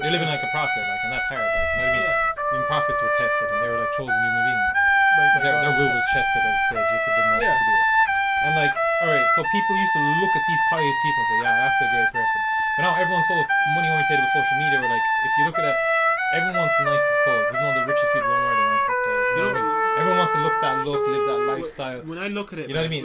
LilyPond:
\new Staff \with { instrumentName = "trumpet" } { \time 4/4 \tempo 4 = 89 fis''2 e''4. d''8~ | d''2 fis''4 g''4 | fis''4 g''4 e''4 a''4 | g''4 e''4 a''2 |
ais''4 g''4 a''2 | g''2 a''4 e''4 | fis''8 e''8 d''4 e''8 d''8 cis''4 | b'4 a'2 gis'4 | }